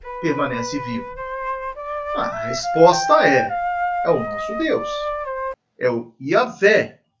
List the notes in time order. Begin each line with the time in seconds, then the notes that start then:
0.03 B4
1.16 C5
1.75 D5
2.32 E5
2.62 F5
2.90 G5
3.48 F5
4.06 D#5
4.67 D5
5.24 C5